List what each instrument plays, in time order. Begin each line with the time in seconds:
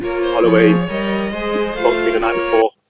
0.00 cello A#3, viola F4, violin A#4 C#5
0.22 violin C5
0.43 cello F3, viola G#4, violin C#5
0.88 cello G3, viola A#4, violin D#5
1.31 cello G#3, viola G#4, violin C5
1.73 cello A3, viola F4, violin F5
2.22 cello A#3, violin A#4 C#5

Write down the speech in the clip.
Holloway spoke to me the night before